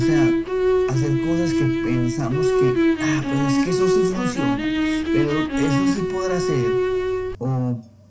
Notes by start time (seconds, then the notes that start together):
0.00 E4
0.47 F#4
0.93 E4
2.31 F#4
2.75 E4
2.96 D#4
3.23 C#4
3.66 F#4
4.16 B3
4.35 C#4
4.57 D#4
5.06 E4
5.28 D#4
5.49 C#4
5.96 F#4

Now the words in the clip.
sea, hacer cosas que pensamos que, ah, pero es que eso sí funciona, pero eso sí podrá ser. O